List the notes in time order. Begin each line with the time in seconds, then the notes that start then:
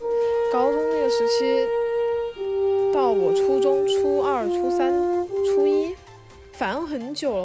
0.00 A#4
2.36 G4
4.40 F4
5.29 G4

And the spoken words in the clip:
高中那个时期，到我初中初二、初三、初一，反正很久了。